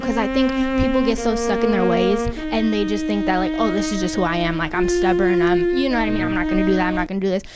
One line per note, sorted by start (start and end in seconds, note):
0.00 1.16 C4
1.16 2.34 A#3
2.36 4.72 D#4
4.73 5.89 F4
5.89 7.06 D#4